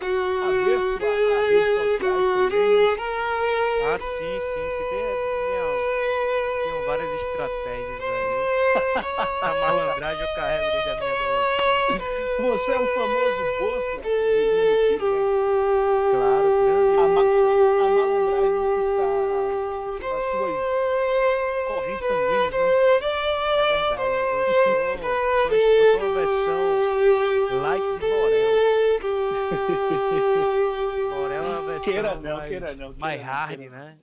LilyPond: \new Staff \with { instrumentName = "violin" } { \time 4/4 \tempo 4 = 60 fis'4 gis'4 fis'8 gis'8 ais'4 | b'1 | c''4 cis''4 dis''4 cis''4 | b'2 a'4 g'4~ |
g'1 | c''2 b'8 c''8 d''4 | c''4 b'8 a'8 g'2 | a'4 g'2. | }